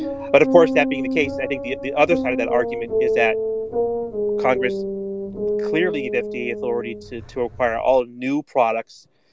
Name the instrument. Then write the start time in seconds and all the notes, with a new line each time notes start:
tuba
0.00 C#4
0.41 C4
1.23 C#4
2.08 C4
2.47 A#3
2.88 A3
3.72 A#3
4.11 G#3
4.52 G3
5.35 G#3